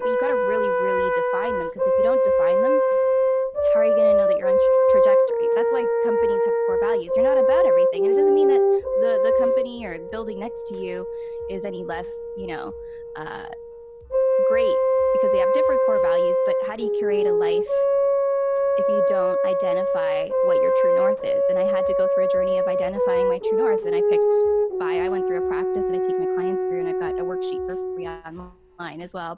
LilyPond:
\new Staff \with { instrumentName = "horn" } { \time 4/4 \tempo 4 = 68 b'2 c''2 | d''4 c''4 ais'2 | c''4 g'4 c''4 ais'4~ | ais'1 |
c''2. gis'4 | cis''2. c''4 | cis''2 b'8 a'8 gis'4 | fis'1 | }